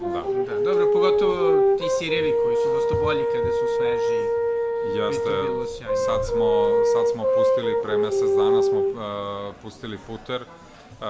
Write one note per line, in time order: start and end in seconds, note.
0.00 0.22 F4
0.24 0.46 G4
0.47 1.36 G#4
1.36 1.80 G4
1.80 2.02 C5
2.06 5.85 A#4
5.85 6.28 C5
6.28 7.17 A#4
7.20 7.62 C5
7.62 7.84 A#4
7.87 8.08 G#4
8.08 8.97 G4